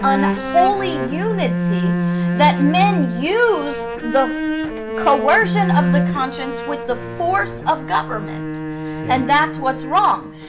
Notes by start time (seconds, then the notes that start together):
0.00 G3
0.36 C4
0.73 C3
1.08 F3
3.27 A#3
3.99 D#4
4.68 A3
5.42 F3
6.18 A#3
6.89 A#2
7.61 D#3